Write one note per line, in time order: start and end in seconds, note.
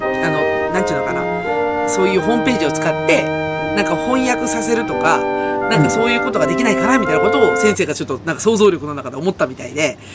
0.00 0.37 C4
0.00 1.44 D#4
0.00 0.73 G4
0.00 0.72 D#5
0.37 0.72 A#3
0.72 1.07 G#3
0.72 1.08 C5
0.72 2.16 F5
1.07 1.43 F3
1.07 1.44 G#4
1.44 2.16 A#3
1.44 2.18 D4
1.44 4.87 A#4
2.16 3.61 D#3
2.16 4.89 D#4
2.16 5.60 G5
3.61 4.88 D#4
4.88 6.34 B3
4.88 6.34 D4
4.88 7.04 G4
5.60 6.32 F5
6.33 7.03 C4
6.33 7.75 C4
6.33 7.04 E5
7.03 7.75 A3
7.03 7.75 A4
7.03 7.75 F5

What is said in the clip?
あの、なんちゅうのかな、そういうホームページを使って、なんか翻訳させるとか、なんかそういうことができないかなみたいなことを先生がちょっとなんか想像力の中で思ったみたいで、